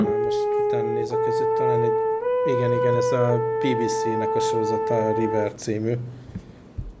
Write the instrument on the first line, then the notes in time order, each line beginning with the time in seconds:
horn
0.02 G#4
1.10 A4
2.21 B4
3.29 A4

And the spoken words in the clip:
Uh, most utána nézek, ez talán egy igen, igen, ez a BBC-nek a sorozata, a River című.